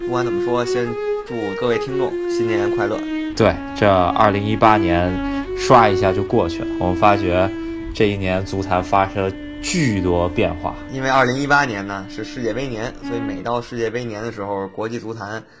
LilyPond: \new Staff \with { instrumentName = "viola" } { \time 4/4 \tempo 4 = 143 f'4. fis'8 gis'4 ais'4 | gis'8 fis'8 f'2 dis'4 | cis'2. e'4 | cis'4 fis'2 e'4~ |
e'2. d'4~ | d'1~ | d'1~ | d'2. cis'4 | }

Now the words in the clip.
不管怎么说，先祝各位听众新年快乐。对，这二零一八年刷一下就过去了。我们发觉这一年足坛发生了巨多变化。因为二零一八年呢是世界杯年，所以每到世界杯年的时候，国际足坛